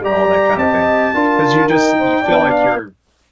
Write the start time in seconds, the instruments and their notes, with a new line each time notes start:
0.00 tuba G3, trombone G4, horn D5, trumpet A#5
0.56 tuba C4, horn D#5, trumpet A5
1.14 tuba D4, trombone F4, horn A#4
1.67 tuba D#4, trombone D#4, trumpet G5
1.98 horn C5
2.21 trombone D4, horn D5
2.28 tuba B3
2.50 trumpet F5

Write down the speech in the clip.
and all that kind of thing, because you just you feel like your